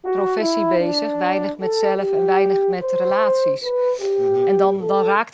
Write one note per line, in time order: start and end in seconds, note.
0.03 0.39 F#4
0.39 0.79 E4
0.79 1.59 D4
1.59 1.98 A4
1.98 2.78 G4
2.79 3.59 C5
3.62 3.99 B4
3.99 4.79 G4
4.79 5.19 A4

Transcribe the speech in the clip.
professie bezig, weinig met zelf en weinig met relaties. En dan, dan raakt